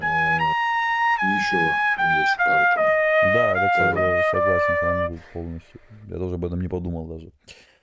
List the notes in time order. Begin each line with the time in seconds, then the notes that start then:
0.00 G#5
0.39 A#5
1.18 G#5
1.97 G5
2.38 F5
2.77 D#5
3.55 F5
3.95 D#5
4.33 D5